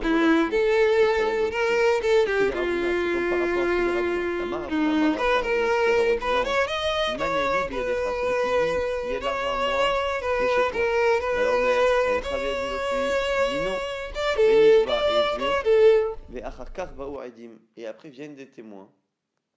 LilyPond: \new Staff \with { instrumentName = "violin" } { \time 4/4 \tempo 4 = 119 e'4 a'2 ais'4 | a'8 g'8 f'2.~ | f'4~ f'16 dis'4 b'8 ais'4~ ais'16~ | ais'16 b'8 cis''8 dis''4 cis''4 b'8.~ |
b'2~ b'16 cis''4.~ cis''16~ | cis''16 b'4 ais'4 b'4.~ b'16~ | b'16 cis''2.~ cis''8. | d''8 a'4 d''4 cis''8 a'4 | }